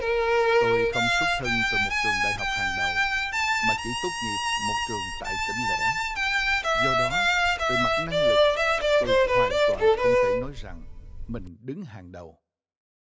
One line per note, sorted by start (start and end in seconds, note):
0.00 0.92 A#4
0.92 1.40 F5
1.44 1.89 G5
1.89 2.37 G#5
2.38 3.32 G5
3.32 3.78 A5
3.78 5.21 A#5
5.24 6.15 A5
6.15 6.63 G5
6.63 7.10 E5
7.10 7.57 F5
7.59 8.06 E5
8.11 8.56 D5
8.56 8.80 E5
8.81 9.05 D5
9.06 9.27 C5
9.27 9.50 B4
9.50 9.74 D5
9.80 9.97 A4
9.97 10.45 B4